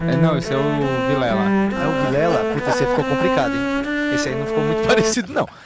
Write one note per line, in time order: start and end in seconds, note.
0.00 0.42 E3
0.44 0.81 A3
0.81 1.24 C4
1.29 1.71 G3
1.71 2.14 C4
2.15 2.58 A3
2.59 3.00 B3
3.00 3.42 C4
3.42 3.84 C#4
3.84 4.27 D4
4.28 5.14 A3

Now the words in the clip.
É, não, esse é o Vilela. É o Vilela? Puta, esse aí ficou complicado, hein? Esse aí não ficou muito parecido, não.